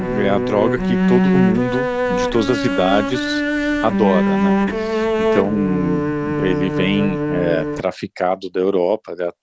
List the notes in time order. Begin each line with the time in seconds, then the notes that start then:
0.00 B2
0.78 F#3
1.55 B3
2.34 C#4
3.12 D4
3.90 G3
4.70 A3
5.45 D3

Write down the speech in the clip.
é a droga que todo mundo, de todas as idades, adora, né? Então ele vem é, traficado da Europa,